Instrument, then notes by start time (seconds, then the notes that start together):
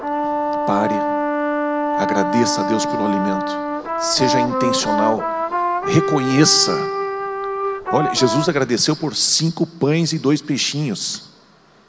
trombone
0.00 D4
3.85 E4
4.17 D4
4.48 C4
4.83 D4
5.18 E4
5.51 F4
5.82 G4
7.86 F#4
8.16 E4